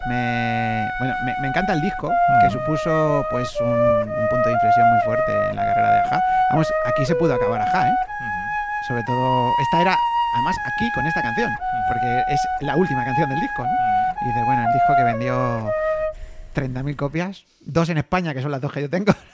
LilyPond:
\new Staff \with { instrumentName = "flute" } { \time 4/4 \tempo 4 = 119 fis''1 | f''4 dis''2 d''4 | dis''4 f''4 dis''4 f''4 | fis''4 dis''4 b'4 fis''4 |
gis''2 ais''2~ | ais''4 gis''2 fis''4~ | fis''4 gis''2 fis''4 | gis''4 f''4 cis''4 dis''4 | }